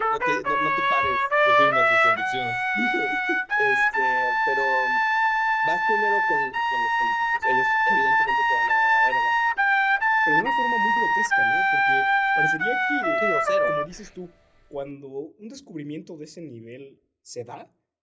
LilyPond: \new Staff \with { instrumentName = "trumpet" } { \time 4/4 \tempo 4 = 138 a'8 b'8 cis''2 d''4 | e''4 fis''2. | gis''4 a''2.~ | a''2. ais''4~ |
ais''4 a''2 ais''4 | a''4 ais''4 g''4 a''4 | ais''2 g''2~ | g''4 fis''4 e''4 d''4 | }